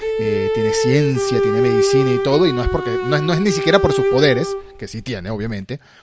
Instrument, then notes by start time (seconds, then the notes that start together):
violin
0.00 A4
1.14 G4
2.30 F#4
3.46 G4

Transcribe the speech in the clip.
eh, tiene ciencia, tiene medicina y todo, y no es porque, no es, no es ni siquiera por sus poderes, que sí tiene, obviamente,